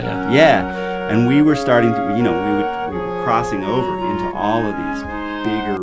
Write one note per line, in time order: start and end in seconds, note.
0.00 1.46 F#3
0.00 0.72 C#4
0.00 0.73 A#4
0.00 1.45 F#5
0.73 1.43 A#4
0.73 5.07 C#5
1.43 2.17 C#4
1.43 2.16 G#4
1.43 2.18 F5
2.16 2.90 A#3
2.16 2.89 A#4
2.16 2.90 F#5
2.89 3.64 F3
2.89 3.61 G#4
2.89 3.60 G#5
3.60 4.32 F#3
3.60 3.97 F#4
3.60 4.33 A#5
3.97 4.34 F4
4.32 5.77 G#3
4.32 4.69 D#4
4.32 5.42 G#5
4.69 5.05 C#4
5.06 5.77 D#4
5.06 5.77 C5
5.42 5.77 F#5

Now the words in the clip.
yeah. yeah, And we were starting to, you know, we would we were crossing over into all of these bigger